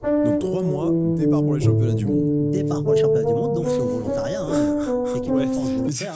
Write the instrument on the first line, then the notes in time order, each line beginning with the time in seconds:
tuba
0.03 D4
0.40 F#3
0.81 E3
1.19 D3
1.61 A2
2.05 D3
2.84 A3
3.23 A#3
3.63 B3
4.06 C#4
4.49 D4
4.85 B3
5.27 C4